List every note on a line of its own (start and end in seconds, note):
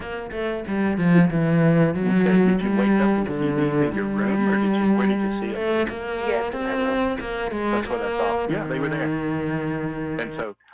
0.00 0.30 A#3
0.31 0.63 A3
0.67 0.97 G3
0.97 1.30 F3
1.30 1.94 E3
1.94 2.59 F#3
2.60 3.25 G3
3.28 3.92 D3
3.92 5.54 G3
5.54 5.86 A3
5.89 6.52 A#3
6.52 7.17 C4
7.19 7.51 A#3
7.51 7.83 G#3
7.84 8.48 A#3
8.48 10.43 D#3